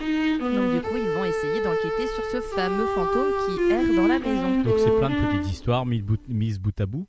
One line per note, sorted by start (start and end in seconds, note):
0.00 0.39 D#4
0.39 0.82 B3
0.83 2.51 A4
2.51 3.57 G4
3.57 3.78 F4
3.78 4.21 E4
4.22 4.65 C4
4.65 5.07 A3
5.07 5.50 D4